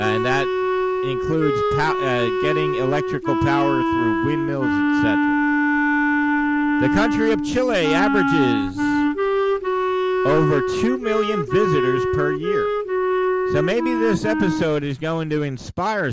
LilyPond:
\new Staff \with { instrumentName = "clarinet" } { \time 4/4 \tempo 4 = 131 fis'2. gis'4 | fis'2. e'4~ | e'2 d'2~ | d'1~ |
d'4 cis'2 d'4 | g'4 fis'2. | gis'4 fis'2 gis'4 | fis'2 e'4 dis'4 | }